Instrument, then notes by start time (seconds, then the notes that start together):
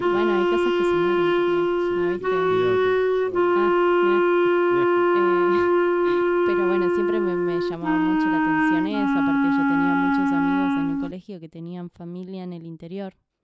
clarinet
0.00 F4
2.20 F#4
3.31 F4
7.81 D#4
8.88 C#4